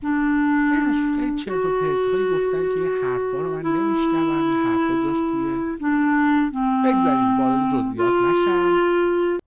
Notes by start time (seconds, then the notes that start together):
0.02 D4
1.46 F#4
3.61 E4
5.79 D4
6.51 C4
7.95 F4